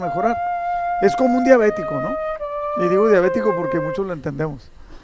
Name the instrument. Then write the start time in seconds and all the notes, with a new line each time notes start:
flute
0.00 F5
1.57 D#5
2.39 D5
3.21 C5